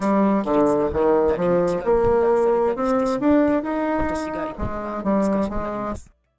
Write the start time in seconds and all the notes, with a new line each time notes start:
0.00 G3
0.44 D3
0.93 D#3
1.36 F3
1.84 A#3
2.75 C4
3.20 D4
3.62 D#4
4.58 G#3
5.03 G3
5.49 G#3